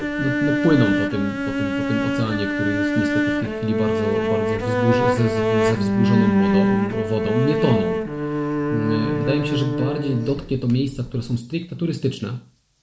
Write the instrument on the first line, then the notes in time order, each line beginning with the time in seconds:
cello
0.00 D4
1.11 C#4
2.28 D4
3.44 A3
4.59 B3
5.17 A3
5.74 G3
6.91 A3
8.05 D3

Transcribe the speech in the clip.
no, no płyną po tym, po, tym, po tym oceanie, który jest niestety w tej chwili bardzo, bardzo wzburz, ze, ze wzburzoną modą, wodą, nie toną Mm, wydaje mi się, że bardziej dotknie to miejsca, które są stricte turystyczne,